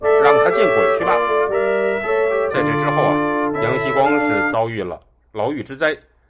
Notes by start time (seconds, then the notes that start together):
0.01 A3 A4 D5 E5
0.22 D5
0.48 G4 C#5 E5
0.98 A#3 F4 D5
1.27 A3
1.48 G3 A#4 E5
2.02 A3 A4 C#5
2.30 G4
2.49 D3 F4 A4 D5
3.05 D4
3.53 C#4 E4 E5
4.02 D4 F5